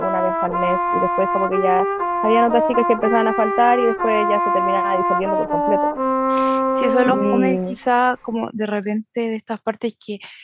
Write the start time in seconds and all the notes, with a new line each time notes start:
0.00 E4
0.52 F4
1.51 G4
1.99 F4
2.48 D#4
2.73 F4
3.01 G4
3.98 F4
5.24 D#4
5.47 D4
5.95 C4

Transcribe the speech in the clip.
una vez al mes. Y después como que ya habían otras chicas que empezaban a faltar y después ya se terminaba disolviendo por completo. sí, eso es lo fome Y quizá como de repente de estas partes que